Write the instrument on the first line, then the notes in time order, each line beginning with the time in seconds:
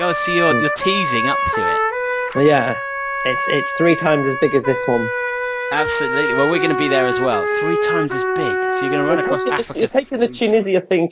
trumpet
0.00 D5
0.79 C#5
1.53 A4
1.91 B4
2.33 C#5
4.63 B4
5.77 A#4
6.53 F#4
7.31 G#4
8.09 F#4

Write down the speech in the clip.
Oh, so you're you're teasing up to it. Yeah, it's it's three times as big as this one. Absolutely. Well, we're going to be there as well. It's three times as big. So you're going to run You're across taking the- Africa. You're taking the three Tunisia thing.